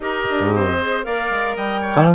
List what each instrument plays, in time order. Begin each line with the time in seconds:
0.00 bassoon D#4, clarinet G4, oboe A#4, flute D#5
0.29 bassoon D4
0.54 bassoon C4, oboe C5
0.80 clarinet G#4
1.03 bassoon A#3, clarinet A#4, oboe D5, flute F5
1.30 bassoon G#3
1.56 bassoon G3, oboe D#5, flute G5
1.81 oboe C#5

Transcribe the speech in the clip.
Betul. Kalau